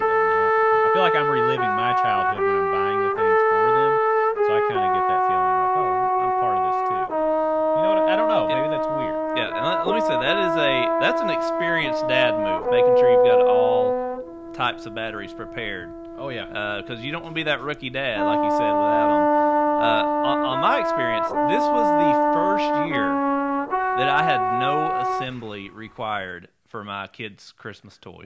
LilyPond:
\new Staff \with { instrumentName = "trombone" } { \time 4/4 \tempo 4 = 76 a'2 fis'4 g'4 | a'4. gis'8 fis'2~ | fis'4 dis'2. | e'8 dis'8 e'2 dis'4 |
b2 e'2~ | e'2. d'4~ | d'2 e'4 d'4~ | d'4 cis'4 fis'2 | }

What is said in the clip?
doesn't happen. I feel like I'm reliving my childhood when I'm buying the things for them. So I kind of get that feeling like, oh, I'm, I'm part of this too. You know what? I don't know. Maybe that's weird. Yeah, and let, let me say that is a that's an experienced dad move, making sure you've got all types of batteries prepared. Oh yeah. because you don't want to be that rookie dad, like you said, without them. Uh, on, on my experience, this was the first year that I had no assembly required for my kids' Christmas toys.